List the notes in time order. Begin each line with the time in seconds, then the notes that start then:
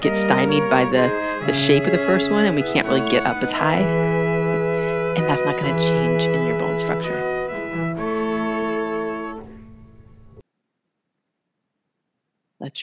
0.00 G3 A#3 A#4 D#5
0.47 C#5
0.92 G#3 D#4 G#4 C5
1.40 C#3 C#4 E5
1.88 C#4
2.58 B3 E4
2.82 A3 C#5 F#5
3.27 B3 D#4 B4
3.52 E5
3.76 E3 G#4
5.16 B3 F#4 D#5
5.62 E3 G#4 E5
7.03 B3 F#4 D#5
7.48 G#3 E4 E5
7.73 E3
7.97 A3 A4 C#5